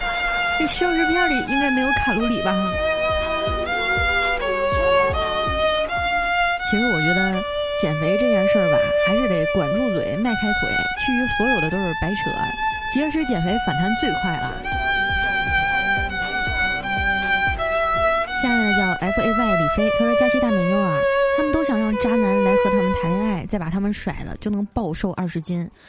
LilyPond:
\new Staff \with { instrumentName = "violin" } { \time 4/4 \tempo 4 = 82 f''4 fis''4 gis''4 dis''4~ | dis''4 f''4 cis''4 dis''4 | f''4 fis''4 d''2~ | d''2 fis''4 gis''4 |
a''2 fis''2 | g''2 fis''4 g''4 | e''4 fis''4 e''4 d''4 | cis''2 b'2 | }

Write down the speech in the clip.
这消食片里应该没有卡路里吧？其实我觉得减肥这件事儿吧，还是得管住嘴，迈开腿，其余所有的都是白扯。节食减肥反弹最快了。下面呢叫 F A Y 李飞，他说：“佳期大美妞啊，他们都想让渣男来和他们谈恋爱，再把他们甩了，就能暴瘦二十斤。